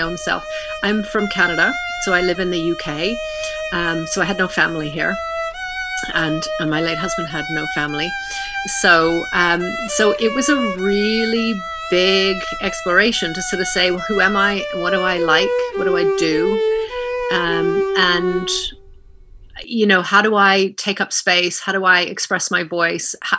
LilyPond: \new Staff \with { instrumentName = "violin" } { \time 4/4 \tempo 4 = 103 dis''2 f''2 | dis''1~ | dis''8 e''4 fis''4 dis''4 e''8~ | e''8 fis''4 g''2 fis''8~ |
fis''8 e''8 d''8 cis''4 fis''4 e''8~ | e''2~ e''8 fis''4. | e''4 d''4 b'4 g'4 | a'4 b'4 g'4 fis'4 | }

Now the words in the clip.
own self. I'm from canada so i live in the uk um, so i had no family here and, and my late husband had no family. So um, so it was a really big exploration to sort of say well who am i? What do i like? What do i do um, and you know how do i take up space how do i express my voice